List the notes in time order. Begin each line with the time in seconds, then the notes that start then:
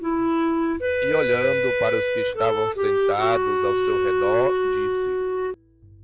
0.00 E4
0.79 B4
2.35 A4
2.75 G4
3.17 F#4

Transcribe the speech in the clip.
E olhando para os que estavam sentados ao seu redor, disse: